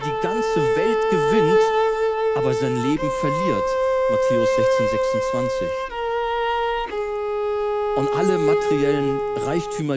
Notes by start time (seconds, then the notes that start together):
0.00 A4
2.97 C5
5.89 A#4
6.90 G#4